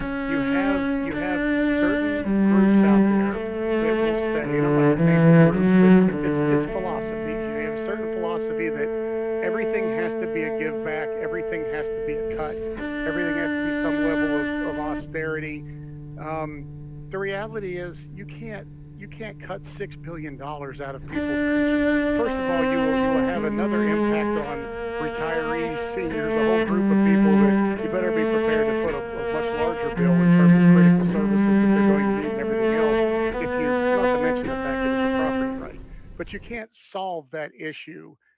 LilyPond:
\new Staff \with { instrumentName = "cello" } { \time 4/4 \tempo 4 = 54 cis'4 d'4 g4 a4 | d8 e8 fis8 d8 a2~ | a2.~ a8 d'8~ | d'4. d2~ d8~ |
d2. d'4 | c'4 gis4 ais4. a8 | g4 a4 ais4 f4 | g4 a4 b4 c'4 | }